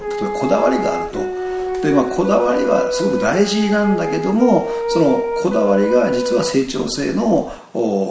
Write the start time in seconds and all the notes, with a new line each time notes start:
0.00 G#4
1.11 F#4
2.22 B4
3.32 G#4
4.37 A#4
5.49 B4